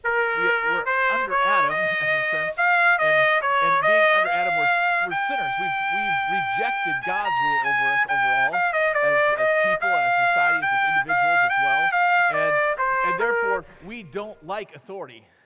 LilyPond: \new Staff \with { instrumentName = "trumpet" } { \time 4/4 \tempo 4 = 141 ais'2 c''4 cis''4 | dis''2 f''4 dis''4 | cis''4 dis''4 f''2 | g''1~ |
g''8 gis''8 ais''4 gis''4 g''4 | f''8 dis''8 d''4 dis''4 f''4~ | f''4 g''4 f''4 g''4 | f''4 d''4 c''4 ais'4 | }